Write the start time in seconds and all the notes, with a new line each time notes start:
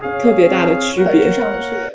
0.00 C#4 G#4 C#5 F5
0.47 C4
0.96 A#3 A#4 F#5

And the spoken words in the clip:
特别大的区别。上的区别。